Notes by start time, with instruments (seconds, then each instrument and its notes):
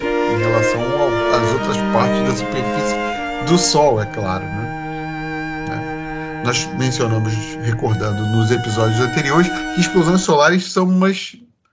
0.00 cello A#3, viola D4, violin F4 A#4
0.37 viola D#4, violin C5
0.77 viola F4, violin A#4 D5
1.18 cello A3
1.56 cello G3, viola D#4, violin D#5
2.36 cello G#3, violin C5 F5
3.14 cello A#3, viola D4, violin A#4
3.93 cello D#3, viola D#4, violin G5
7.88 violin F#5
8.68 cello D#4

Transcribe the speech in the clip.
em relação às outras partes da superfície do Sol, é claro, né? né? Nós mencionamos, recordando nos episódios anteriores, que explosões solares são umas